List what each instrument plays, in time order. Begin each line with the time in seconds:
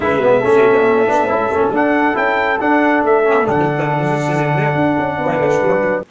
0.00 tuba G#3, trombone E4, horn B4, trumpet E5
0.21 trombone B3
0.40 tuba A3, trombone C#4, horn A4
1.07 tuba B3, trombone D4
1.28 tuba C#4, trombone E4
1.52 tuba A3, trombone C#4
1.71 tuba D4, trombone D4, trumpet F#5
2.13 tuba C#4, trombone E4, trumpet G5
2.60 trombone D4, tuba D4, trumpet F#5
3.03 tuba A3, trumpet E5
3.23 trombone C#4
3.45 tuba D3, trombone D4, trumpet F#5
4.75 tuba D4
4.97 tuba C#4
5.18 tuba B3, horn B4
5.39 tuba A3
5.61 tuba G3
5.81 tuba F#3